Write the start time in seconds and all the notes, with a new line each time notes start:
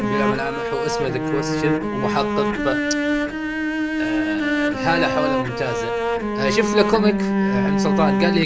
0.00 G#3
0.35 A#3
1.08 D#3
1.81 G#3
2.56 D4
3.30 D#4
4.39 D4
4.72 C4
5.47 A#3
6.20 G#3
6.96 G3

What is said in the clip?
بلا ملامح واسمه The Question ومحقق ف آه الهالة حوله ممتازة. آه شفت له comic عند سلطان قال لي